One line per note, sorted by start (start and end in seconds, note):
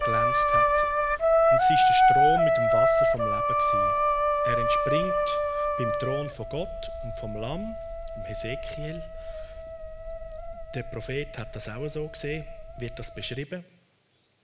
0.00 1.18 D5
1.19 1.58 E5
1.59 2.37 F#5
2.37 3.16 E5
3.18 6.32 D5
6.32 13.41 E5